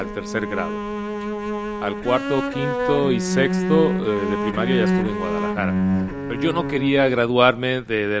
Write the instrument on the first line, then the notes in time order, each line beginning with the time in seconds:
cello
0.00 G#3
2.04 C#4
2.52 B3
3.02 F#3
4.02 G#3
4.56 F#3
5.06 G#3
5.57 F#2
6.10 C#3